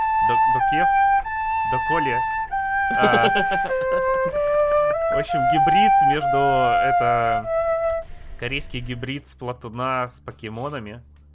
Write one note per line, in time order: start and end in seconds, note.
0.00 0.59 A5
0.59 1.21 G5
1.23 2.47 A5
2.49 3.68 G5
3.68 4.30 C5
4.32 4.93 D5
4.93 5.24 E5
5.28 5.54 F5
5.54 6.16 G5
6.19 7.42 F5
7.42 8.04 E5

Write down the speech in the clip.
Докев, Доколе. Э, в общем, гибрид между... Это корейский гибрид с Платуна с покемонами.